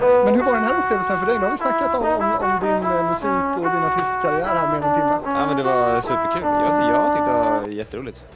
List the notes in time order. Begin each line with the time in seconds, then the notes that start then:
0.00 B3
0.40 F#4
1.60 E4
2.03 D#4
2.20 E4
2.41 F#4
2.62 D#4
2.82 E4
3.21 C#4
3.63 F#4
4.45 E4
4.80 D4
5.24 C#4
5.63 F#4
6.06 E4
6.42 D4